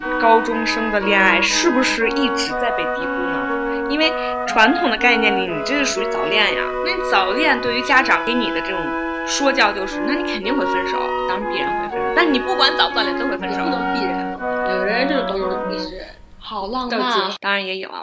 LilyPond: <<
  \new Staff \with { instrumentName = "flute" } { \time 4/4 \tempo 4 = 121 b'2 cis''4 b'4 | cis''4 dis''4 cis''2 | dis''4 f''4 fis''4 e''4~ | e''4 dis''2. |
gis''1~ | gis''4 ais''2 gis''4 | fis''8 gis''2~ gis''8 fis''4~ | fis''4 dis''4 cis''4 b'4 | }
  \new Staff \with { instrumentName = "oboe" } { \time 4/4 fis'4 gis'4 ais'4 gis'4 | fis'1~ | fis'4 gis'4 fis'4 b'4 | cis''4 b'2.~ |
b'1~ | b'4 ais'4 dis''4 gis'4 | cis''4 dis''4 cis''8 gis'8 ais'4~ | ais'4 fis'4. e'8 dis'4 | }
  \new Staff \with { instrumentName = "clarinet" } { \time 4/4 dis'2 e'4 dis'4 | cis'4 b4 cis'2 | b2 cis'4 gis'4 | fis'1 |
e'1 | f'4 fis'2 f'4 | fis'2 f'4 cis'4~ | cis'4 b4 ais4 b8 dis'8 | }
  \new Staff \with { instrumentName = "bassoon" } { \time 4/4 b4 gis4 g4 gis4 | ais4 b2 ais4 | b4 gis4 ais4 gis4 | ais4 b2. |
e'1 | d'4 cis'4 b4. gis8 | ais4 b4 cis'4 fis4~ | fis4 b4 fis4 gis8 fis8 | }
>>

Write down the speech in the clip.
高中生的恋爱是不是一直在被低估呢？因为传统的概念里，你这是属于早恋呀。那早恋对于家长给你的这种说教就是，那你肯定会分手，当然必然会分手。但你不管早不早恋都会分手，不能必然，好不好？有的人就是高中一直好浪漫，当然也有啊。